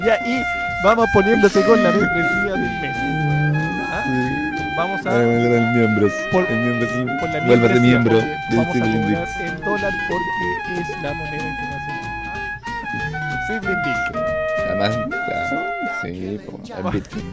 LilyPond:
\new Staff \with { instrumentName = "trumpet" } { \time 4/4 \tempo 4 = 119 f''2 g''4 dis''4 | f''4 g''2 gis''4~ | gis''4 g''4 f''2 | dis''2 f''2 |
g''2. gis''4 | ais''4 gis''2.~ | gis''4 ais''8 gis''8 fis''4 f''4 | dis''2 f''2 | }